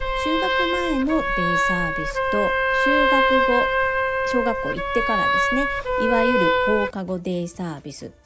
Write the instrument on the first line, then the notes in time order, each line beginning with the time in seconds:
oboe
0.00 C5
1.08 C#5
2.14 C5
4.76 C#5
5.85 B4